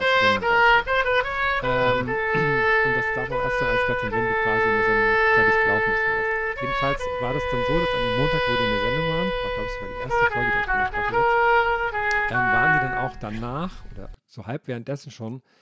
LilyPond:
\new Staff \with { instrumentName = "oboe" } { \time 4/4 \tempo 4 = 146 c''4 ais'4 c''8 b'8 cis''4 | b'4 a'2. | b'2 a'2~ | a'1 |
cis''4 b'2.~ | b'1~ | b'8 ais'8 gis'4 fis'8 gis'8 ais'4~ | ais'4 gis'4 fis'2 | }